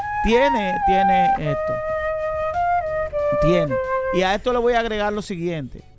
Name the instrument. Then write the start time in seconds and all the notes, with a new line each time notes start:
flute
0.00 G#5
0.30 A#5
0.57 G#5
0.82 G5
1.42 D#5
2.53 F5
2.80 D#5
3.12 D5
3.69 C5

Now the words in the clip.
tiene, tiene esto. Tiene. Y a esto le voy a agregar lo siguiente.